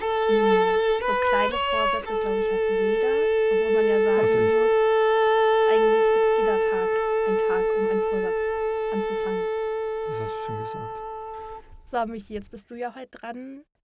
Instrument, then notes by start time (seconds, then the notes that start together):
violin
0.00 A4
1.01 B4
1.51 C#5
2.05 A4